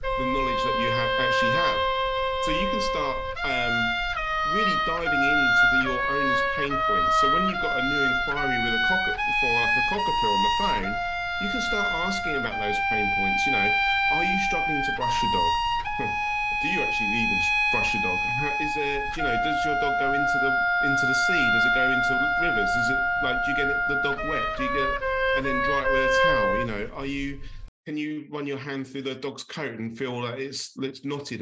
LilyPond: \new Staff \with { instrumentName = "oboe" } { \time 4/4 \tempo 4 = 72 c''1 | f''4 dis''4 f''4 cis''4 | dis''4 f''4 fis''4 gis''4 | ais''4 f''2 g''4~ |
g''2 ais''4 gis''4~ | gis''2. f''4~ | f''1~ | f''4 dis''8 cis''8 c''8 cis''8 c''4 | }